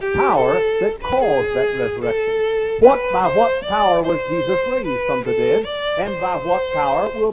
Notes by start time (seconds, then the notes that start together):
0.00 G4
0.36 A4
1.01 B4
1.20 G#4
2.01 A4
2.82 B4
3.22 C5
3.61 D5
4.03 C5
4.83 B4
5.25 A4
5.64 D5
6.04 C5